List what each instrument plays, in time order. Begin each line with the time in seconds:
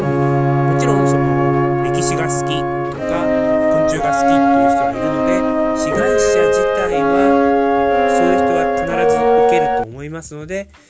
0.00 double bass C#3, horn F4, clarinet G#4, flute C#5
2.97 double bass C4, horn D#4, flute D#5
3.96 double bass C#4, horn C#4, flute F5
4.92 double bass C4, horn D#4, flute D#5
5.89 double bass G#3, horn G#4, clarinet C5
6.90 double bass C#4, clarinet C#5, flute F5
7.89 double bass C4
8.87 double bass A#3, horn A#4, flute F#5